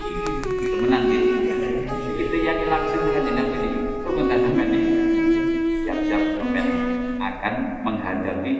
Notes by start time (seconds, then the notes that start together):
0.00 G#4
0.45 F#4
1.88 G#4
4.07 F#4
4.54 E4
5.91 D#4
6.41 B3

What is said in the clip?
Kemenang gitu itu yang langsung dengan Nabi. Ini kok enggak sampai nih siap-siap sampai akan menghadapi